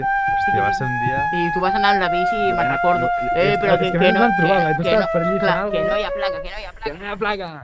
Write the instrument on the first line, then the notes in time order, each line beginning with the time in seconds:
flute
0.00 G5
0.79 G#5
1.63 G5
2.01 F5
3.97 G5
4.81 E5
5.67 D#5
6.06 C#5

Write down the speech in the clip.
que Hòstia, va ser un dia... I tu vas anar amb la bici i me'n recordo. jo- jo- Eh, però que, que que no, trobar, que, i tu que no, per allí clar, que no hi ha placa, que no hi ha Que placa. no hi ha placa!